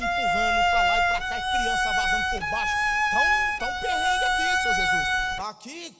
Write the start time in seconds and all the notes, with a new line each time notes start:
0.00 F5
1.19 F#5
2.41 G#5
3.59 F#5